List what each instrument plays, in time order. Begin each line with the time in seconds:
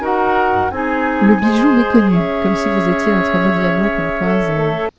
0.00 bassoon D#4, clarinet F#4, oboe A#4, flute F#5
0.70 bassoon C4, clarinet D#4, oboe G#4, flute G#5
1.40 bassoon G#3, clarinet G#4, oboe C5
2.10 bassoon C#4, oboe C#5, flute E5
4.22 clarinet A4
4.55 bassoon A3